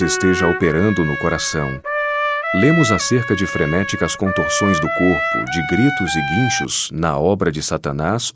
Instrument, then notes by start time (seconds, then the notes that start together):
trumpet
0.00 F#4
0.60 C#5
1.84 D5
2.42 E5
2.99 C#5
4.25 D5
4.84 E5
5.46 F#5
6.06 G5